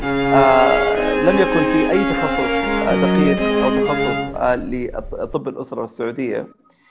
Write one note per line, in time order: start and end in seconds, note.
0.00 0.47 C#3
0.00 0.96 C#4
0.00 2.40 G#4
0.00 0.96 F5
0.47 0.95 C#4
0.96 1.91 C4
0.96 1.20 D#4
0.96 1.92 G#5
1.21 1.45 C#4
1.45 1.91 D#4
1.91 2.15 C#4
1.91 3.35 C#4
1.91 2.87 F5
2.17 2.39 C4
2.39 2.63 A#3
2.39 3.35 A#4
2.64 2.88 G#3
2.87 3.37 F#3
2.87 3.83 D#5
3.35 3.86 G#3
3.35 3.83 C4
3.35 4.31 G#4
3.83 4.34 C#3
3.83 4.31 G#3
3.83 4.32 F5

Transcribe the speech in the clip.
آه لم يكن في أي تخصص آه دقيق أو تخصص آه لطب الأسرة السعودية